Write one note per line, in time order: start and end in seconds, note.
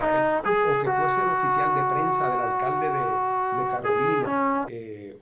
0.01 0.43 D#4
0.44 0.86 G#4
0.86 3.84 F#4
3.84 4.25 G#4
4.25 4.68 C#4